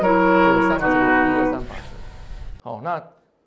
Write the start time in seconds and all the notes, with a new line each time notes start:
0.00 F#3 E4 A#4 C#5
0.79 B2 D#4 F#4 B4